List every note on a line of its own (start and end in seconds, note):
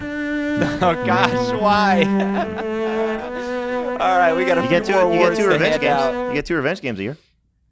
0.00 0.80 D4
0.81 1.59 B3
1.59 2.39 G3
2.42 3.19 A3
3.19 3.99 B3
4.00 4.80 C4
4.80 5.60 A3
5.60 6.40 B3